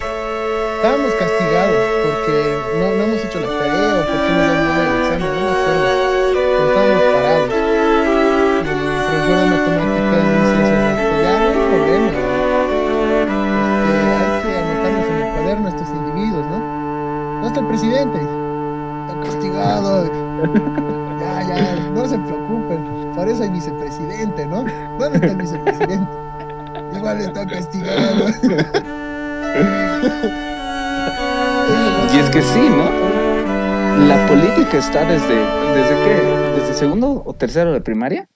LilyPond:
<<
  \new Staff \with { instrumentName = "violin" } { \time 4/4 \tempo 4 = 52 e''2. fis''8 g''8~ | g''8 fis''4 d''4 e''4 fis''8~ | fis''8 e''2 d''4 e''8~ | e''4. fis''2~ fis''8~ |
fis''1~ | fis''1~ | fis''4. e''8 fis''2~ | fis''4 e''4. d''4. | }
  \new Staff \with { instrumentName = "violin" } { \time 4/4 cis''2. d''4~ | d''8 cis''4 b'4 a'8 g'8 fis'8~ | fis'8 b'4 a'8 g'8 fis'4 b'8~ | b'8 a'2.~ a'8~ |
a'1~ | a'1~ | a'2. cis''4 | fis'4 b'4 a'2 | }
  \new Staff \with { instrumentName = "viola" } { \time 4/4 a'2.~ a'8 e'8~ | e'8 fis'2 e'4 d'8~ | d'4. cis'4 d'4.~ | d'8 cis'4 d'2~ d'8~ |
d'1~ | d'1~ | d'2. cis'4 | d'2 cis'4 fis'4 | }
  \new Staff \with { instrumentName = "cello" } { \time 4/4 a2. d'8 cis'8 | b8 ais4 b4 cis'4 d'8~ | d'8 g4 a4 b8 a8 g8~ | g8 a4 d2~ d8~ |
d1~ | d1~ | d4 d'4. cis'8 b8 ais8 | b8 a8 g4 a4 d4 | }
>>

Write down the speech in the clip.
estábamos castigados porque no, no hemos hecho la tarea o porque hemos dado mal el examen, no me acuerdo, pero estábamos parados. Y el profesor de matemáticas dice ese rato, ya no hay problema, este, hay que anotarlos en el cuaderno estos individuos, ¿no? ¿Dónde está el presidente? Está castigado. ya, ya, no se preocupen. Por eso hay vicepresidente, ¿no? ¿Dónde está el vicepresidente? Igual está castigado. Y es que sí, ¿no? La política está desde, ¿desde qué? ¿Desde segundo o tercero de primaria?